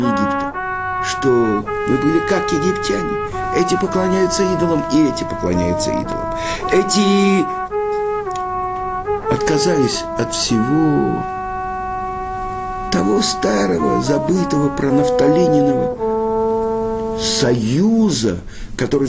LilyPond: \new Staff \with { instrumentName = "trombone" } { \time 4/4 \tempo 4 = 109 cis'4 fis'2 gis'4~ | gis'2 fis'4 e'4~ | e'2 dis'4 e'4 | fis'2 gis'4 fis'4~ |
fis'8 gis'16 a'16 gis'4 e'4 fis'4~ | fis'1~ | fis'4 f'8 dis'8 cis'4 b4~ | b4 a2. | }